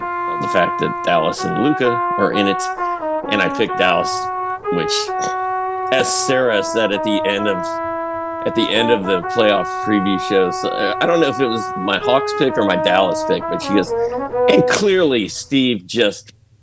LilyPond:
\new Staff \with { instrumentName = "trombone" } { \time 4/4 \tempo 4 = 130 f'2. fis'4 | f'4 fis'4 f'8 dis'8 cis'4 | fis'2 gis'4 fis'4~ | fis'2 e'4 dis'4 |
e'2. d'8 e'8 | fis'1~ | fis'2 gis'4 dis'4~ | dis'4 e'8 cis'8 ais8 b16 cis'16 b4 | }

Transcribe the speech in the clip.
of the fact that Dallas and Luka are in it, and I picked Dallas, which, as Sarah said at the end of at the end of the playoff preview shows. Uh, I don't know if it was my Hawks pick or my Dallas pick, but she goes, and clearly Steve just